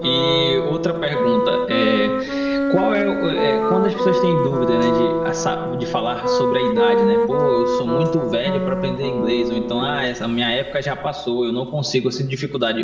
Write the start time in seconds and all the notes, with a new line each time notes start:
0.00 E3
1.11 B3
1.69 C4
2.26 C#4
3.35 A3
3.96 B3
4.50 E3
6.20 B3
6.74 A#3
7.28 B3
7.84 E3
8.44 F#3
8.99 B2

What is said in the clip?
E outra pergunta é qual é, é, quando as pessoas têm dúvida, né, de, de falar sobre a idade, né? Pô, eu sou muito velho para aprender inglês, ou então, ah, essa minha época já passou, eu não consigo, eu sinto dificuldade.